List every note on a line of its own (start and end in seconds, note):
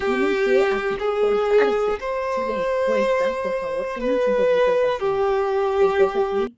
0.00 0.97 G4
0.99 1.99 G#4
2.00 4.00 C5
4.00 5.00 B4
5.00 6.47 G4